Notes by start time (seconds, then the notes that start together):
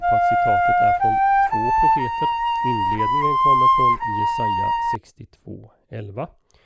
0.00 F5
0.99 G5
1.50 A5
1.98 A#5
2.97 B5
3.21 C6
3.99 A#5